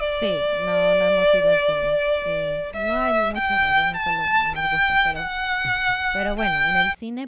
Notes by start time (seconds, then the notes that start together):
0.00 D5
2.73 E5
3.34 G5
3.93 A5
4.55 G5
5.15 F#5
6.37 G5